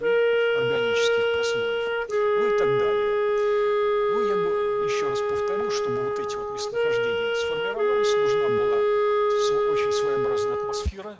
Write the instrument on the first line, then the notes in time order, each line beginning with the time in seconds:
clarinet
0.00 A#4
2.08 G#4
6.72 A#4
7.76 G#4